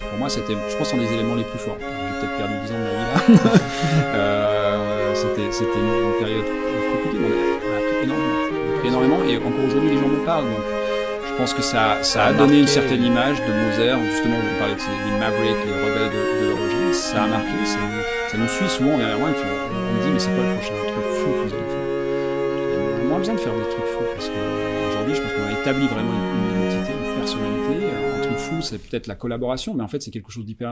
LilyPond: <<
  \new Staff \with { instrumentName = "violin" } { \time 4/4 \tempo 4 = 67 dis''2 f''4 fis''4 | f''4 dis''4 cis''4 c''4 | ais'8 c''8 cis''8 ais'4 gis'4 dis''8~ | dis''8 f''4 g''4 gis''4 g''8~ |
g''8 gis''4 f''8 ais''4 gis''4 | fis''4 f''4 dis''2 | cis''2. dis''4 | f''4 dis''2 f''4 | }
  \new Staff \with { instrumentName = "violin" } { \time 4/4 c''2 cis''2~ | cis''4 c''4 ais'4 gis'4~ | gis'4 ais'8 g'4 dis'4 c''8~ | c''8 cis''2 c''4 ais'8~ |
ais'8 c''4 cis''4 dis''4 f''8~ | f''8 dis''4 cis''4. c''4 | gis'2 ais'4 gis'4~ | gis'4 ais'4 gis'2 | }
  \new Staff \with { instrumentName = "viola" } { \time 4/4 gis'2. ais'4 | gis'4. fis'8 f'4 dis'4 | f'8 dis'4. cis'8 c'4 gis'8~ | gis'4. ais'4 dis'4.~ |
dis'4 gis'4 fis'8 f'8 dis'4 | ais'8 gis'4. ais'4 gis'8 fis'8 | f'2. dis'4 | cis'2 c'4 gis4 | }
  \new Staff \with { instrumentName = "cello" } { \time 4/4 gis2 cis'4 ais8 c'8 | cis'4 gis4 ais4 c'4 | cis'8 dis'4 dis4 gis4.~ | gis8 cis'4 c'8 ais8 c'8 d'8 dis'8 |
cis'8 c'8 gis8 cis'8 dis'8 cis'8 c'8 gis8 | ais8 c'8 cis'4 fis4 gis4 | cis2 ais4 c'4 | cis'4 fis4 gis4 cis4 | }
>>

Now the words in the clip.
Pour moi, c'était, je pense, un des éléments les plus forts. Alors j'ai peut-être perdu 10 ans de ma vie là. euh, c'était c'était une période compliquée, mais on a, on a appris énormément. On a appris énormément et encore aujourd'hui les gens m'en parlent. Donc je pense que ça, ça, a, donné une certaine image de Moser. Justement, on parlait de ces, les Mavericks, les rebelles de, de l'horlogerie. Ça a mm. marqué, ça nous, ça nous suit souvent. On vient vers moi, on, on me dit, mais c'est quoi le prochain truc fou que vous allez faire? Il y a moins besoin de faire des trucs fous parce que euh, aujourd'hui, je pense qu'on a établi vraiment une, une, identité, une personnalité. Un euh, truc fou, c'est peut-être la collaboration, mais en fait, c'est quelque chose d'hyper,